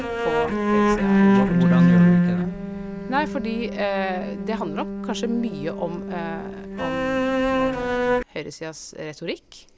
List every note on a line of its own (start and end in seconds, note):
0.00 0.48 A#3
0.49 0.98 G#3
0.98 1.46 G3
1.48 2.43 F3
2.43 6.78 G3
6.78 7.73 C4
7.73 8.22 B3